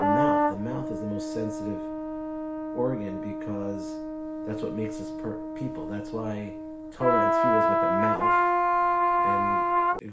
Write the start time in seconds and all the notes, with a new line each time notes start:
0.00 D4
0.52 D#4
7.01 E4
8.19 F4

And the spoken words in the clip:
mouth, the mouth is the most sensitive organ because that's what makes us per- people. That's why Torah and Tefillah is with the mouth, and it